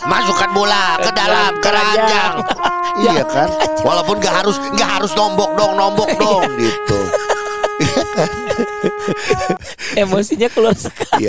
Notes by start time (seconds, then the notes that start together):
0.01 F4
0.62 F#4
1.28 G#4
2.23 F#4
2.57 F4
3.21 D#4
4.45 C#4
5.08 D#4
6.37 G#4
9.26 F#4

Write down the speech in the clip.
Masukkan bola ke dalam keranjang. keranjang. iya kan? Walaupun gak harus nggak harus nombok dong, nombok dong gitu. Emosinya keluar sekali.